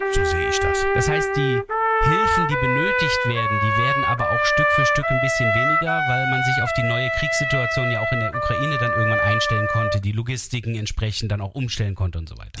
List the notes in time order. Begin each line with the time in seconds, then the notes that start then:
0.00 G4
1.69 A4
2.50 B4
3.34 C#5
4.18 D5
5.02 E5
5.86 F#5
6.66 E5
8.33 D5